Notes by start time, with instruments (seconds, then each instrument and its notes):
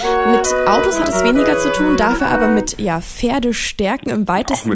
0.00 bassoon A#3, clarinet F#4, oboe C#5, flute F#5
0.43 bassoon B3, oboe B4, flute D#5
0.69 bassoon A#3
0.89 bassoon G#3, clarinet E4, flute E5
1.10 bassoon F#3, clarinet F#4, oboe A#4
1.32 bassoon E3, clarinet G#4, oboe B4, flute D#5
1.52 flute C#5
1.75 bassoon F#3, clarinet F#4
1.99 oboe A#4
2.08 clarinet E4
2.18 bassoon B2, clarinet D#4, oboe F#4, flute B4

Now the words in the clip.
Mit Autos hat es weniger zu tun, dafür aber mit ja, Pferdestärken im weitesten Auch